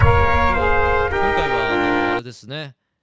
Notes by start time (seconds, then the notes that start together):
0.00 A#3 A#4 C#5 F5
0.53 G#4 C5
1.09 D#4 G4 A#4 G5
1.66 D4 F4